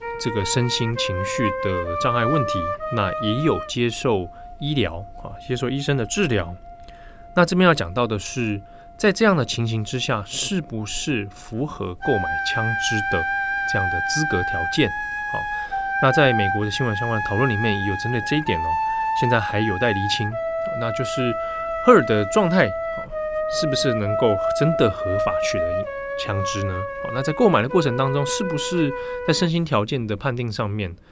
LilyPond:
\new Staff \with { instrumentName = "flute" } { \time 4/4 \tempo 4 = 65 ais'4 c''4 d''4 dis''4 | f''1~ | f''1~ | f''4 g''2. |
gis''4 g''4 gis''2 | a''4 gis''4 e''2~ | e''4 dis''4 e''4 dis''4 | cis''2 b'2 | }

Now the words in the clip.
这个身心情绪的障碍问题，那也有接受医疗啊，接受医生的治疗。那这边要讲到的是，在这样的情形之下，是不是符合购买枪支的这样的资格条件？好，那在美国的新闻相关讨论里面，也有针对这一点哦，现在还有待厘清。那就是赫尔的状态，哦，是不是能够真的合法取得？枪支呢？好，那在购买的过程当中，是不是在身心条件的判定上面